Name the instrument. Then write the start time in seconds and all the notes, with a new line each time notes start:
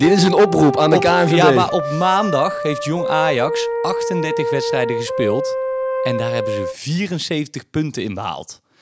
horn
0.00 G4
1.66 D5
2.95 C5
3.37 A#4
5.06 C5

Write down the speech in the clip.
Dit is een oproep aan de Op- KNVB. Ja, maar op maandag heeft Jong Ajax 38 wedstrijden gespeeld. En daar hebben ze 74 punten in behaald.